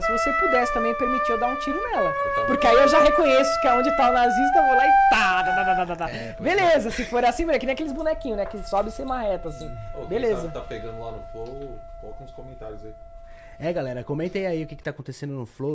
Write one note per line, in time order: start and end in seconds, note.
0.01 0.60 E5
0.60 1.89 D5
1.94 2.57 C#5
2.57 3.22 D5
3.23 4.20 E5
4.20 4.51 F#5
4.51 5.15 G5
5.18 5.79 F#5
5.79 14.82 E5